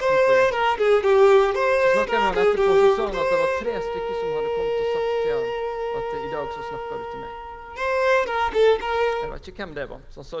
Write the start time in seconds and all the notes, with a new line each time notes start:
0.00 C5
0.51 A#4
0.78 G#4
1.03 G4
1.55 C5
2.07 A#4
2.34 G#4
2.56 G4
3.12 C5
3.63 A#4
7.76 C5
8.25 A#4
8.53 A4
8.80 A#4